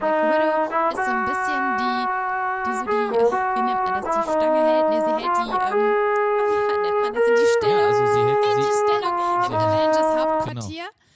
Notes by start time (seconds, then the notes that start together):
0.01 D#4
0.70 E4
0.96 F#4
2.86 G#4
3.10 A#3
3.31 F#4
4.05 E4
4.26 D#4
5.22 F4
5.51 F#4
5.70 G#4
7.15 A#4
7.62 G#4
9.03 F4
9.51 D#4